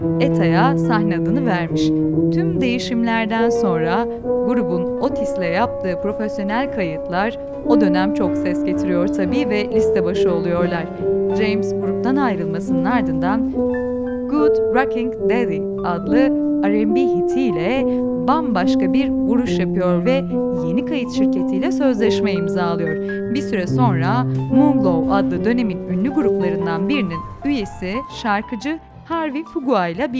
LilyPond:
\new Staff \with { instrumentName = "tuba" } { \time 4/4 \tempo 4 = 71 e2 dis8 e8 fis4 | ais4 b4 cis'2~ | cis'4 d'2 b8 a8 | g8 fis8 g2 c'4 |
b4 a4 g4 d'4 | f'4 b4 c'4 f4 | b4 c'4 g2 | c4 c'4 fis4 g4 | }